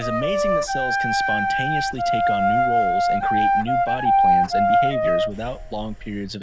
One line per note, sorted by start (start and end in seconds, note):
0.00 0.21 D#5
0.21 0.64 D5
0.67 1.94 G5
1.97 3.20 F5
3.20 3.62 G5
3.66 3.86 F5
3.86 3.96 G5
3.97 4.04 G#5
4.04 4.47 G5
4.50 4.90 F5
4.90 5.32 D#5